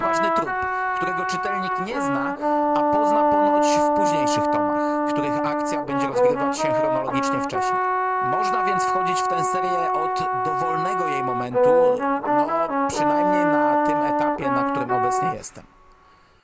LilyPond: \new Staff \with { instrumentName = "trombone" } { \time 4/4 \tempo 4 = 125 e'4 fis'2. | cis'4 d'2.~ | d'1~ | d'16 cis'8 b8 cis'8 dis'4 cis'4 fis'16~ |
fis'1~ | fis'1 | b4 cis'8 d'8 e'8 cis'8 d'4~ | d'2 cis'4 fis'4 | }